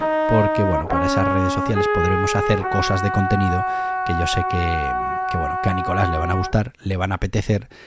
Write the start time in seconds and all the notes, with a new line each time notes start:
0.00 D#4
0.91 C#4
1.74 G#4
2.62 F#4